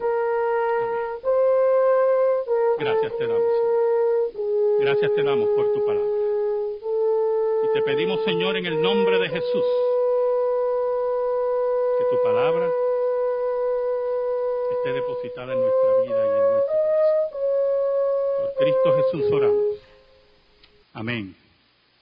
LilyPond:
\new Staff \with { instrumentName = "horn" } { \time 4/4 \tempo 4 = 97 ais'2 c''2 | ais'8 a'8 ais'2 gis'4~ | gis'2. a'4~ | a'2 ais'4 b'4~ |
b'1~ | b'1~ | b'4 c''4 cis''4 dis''4 | cis''2 c''4 gis'4 | }